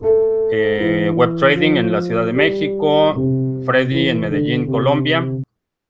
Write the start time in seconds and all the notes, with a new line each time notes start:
0.02 A3
0.79 E3
1.55 F3
2.34 G3
3.15 C3
3.91 E3
4.28 D3
4.66 C3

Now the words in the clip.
Eh, Web Trading en la Ciudad de México. Freddy en Medellín, Colombia.